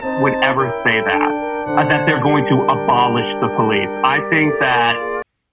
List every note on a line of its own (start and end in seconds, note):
0.00 0.56 C4
0.00 0.57 D#4
0.00 0.56 C5
0.00 0.55 A5
0.56 1.10 C#4
0.56 1.13 E4
0.56 0.83 A#4
0.56 1.66 G5
0.85 1.39 A4
1.10 1.65 D4
1.10 4.15 D4
1.39 1.65 A#4
1.65 2.21 D3
1.65 2.20 C5
1.65 2.21 F#5
2.21 4.41 G3
2.21 4.96 A#4
2.21 4.15 G5
4.15 4.69 G4
4.15 5.22 D5
4.42 4.69 A3
4.69 5.22 A#3
4.69 5.22 F4
4.97 5.22 G#4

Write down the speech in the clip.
would ever say that, uh, that they're going to abolish the police. I think that,